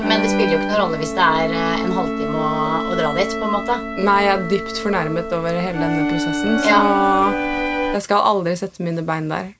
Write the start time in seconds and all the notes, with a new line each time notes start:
0.00 G3 D4 B4 G5
0.76 A3 C#4 A4 E5
5.67 D4 F#5
6.46 C#4
7.21 B3 B4 G5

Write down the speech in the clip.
Men det spiller jo ikke noen rolle hvis det er eh, en halvtime å, å dra dit. på en måte. Nei, jeg er dypt fornærmet over hele denne prosessen, så jeg skal aldri sette mine bein der.